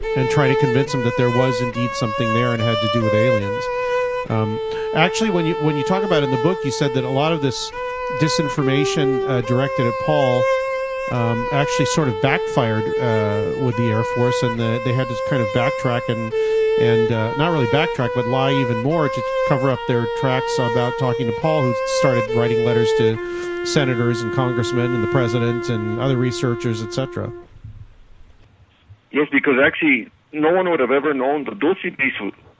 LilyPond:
\new Staff \with { instrumentName = "violin" } { \time 4/4 \tempo 4 = 70 a'4 b'4 cis''4 d''8 c''8 | b'4 a'2.~ | a'4 b'4 g'4 c''4~ | c''4 b'4 a'2 |
b'4 c''2 a'4 | ais'4 b'4 c''4 ais'4~ | ais'4 c''4 a'4 f'4~ | f'1 | }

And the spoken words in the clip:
and trying to convince him that there was indeed something there and had to do with aliens. Um, actually, when you when you talk about in the book, you said that a lot of this disinformation uh, directed at Paul um, actually sort of backfired uh, with the Air Force, and the, they had to kind of backtrack and and uh, not really backtrack, but lie even more to cover up their tracks about talking to Paul, who started writing letters to senators and congressmen and the president and other researchers, etc. Yes, because actually, no one would have ever known the Dulce base.